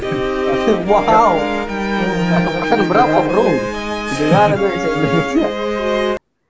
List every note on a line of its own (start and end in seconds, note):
0.00 0.81 C4
0.00 0.84 D#4
0.00 0.82 G4
0.00 0.84 D#5
0.81 1.22 A#3
0.81 1.66 D4
0.81 2.91 A#4
0.87 1.68 F5
1.26 1.67 G#3
1.66 2.09 G3
1.66 4.12 D#4
1.66 3.29 G5
2.09 2.49 F3
2.49 3.31 D#3
2.91 3.73 C5
3.29 4.13 G#3
3.29 4.52 G#5
3.73 4.55 D#5
4.14 4.54 C4
4.14 5.78 G#4
4.54 5.36 C#4
4.54 5.39 C#5
4.54 5.35 F5
5.35 6.17 G#3
5.35 6.17 C5
5.35 6.17 D#5
5.78 6.17 F#4